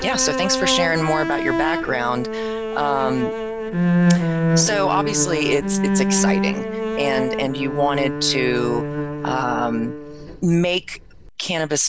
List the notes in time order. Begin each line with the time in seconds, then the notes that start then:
0.00 C4
0.90 E4
1.85 A3
3.72 F3
4.19 E3
4.68 D3
5.60 G3
6.54 A3
7.45 D3